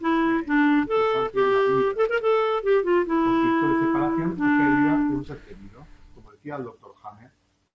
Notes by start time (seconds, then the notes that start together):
0.00 E4
0.45 D4
0.86 A4
1.33 G4
1.95 A4
2.09 A#4
2.21 A4
2.63 G4
2.83 F4
3.05 E4
4.35 D4